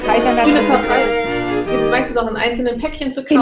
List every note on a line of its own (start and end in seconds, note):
0.00 0.21 B3
0.00 1.25 D#4
0.00 0.41 F#4
0.00 0.44 D#5
0.22 0.41 A#3
0.41 0.82 G#3
0.41 0.82 B4
0.41 1.66 F5
0.82 1.24 A#3
0.82 1.44 A#4
1.24 1.66 A#2
1.24 1.67 D4
1.48 1.64 G#4
1.64 2.09 D#3
1.64 2.10 A#3
1.64 2.06 G4
1.64 2.08 D#5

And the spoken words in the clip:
Kaisernatron ist, ist sehr gut Gibt es meistens auch in einzelnen Päckchen zu kaufen.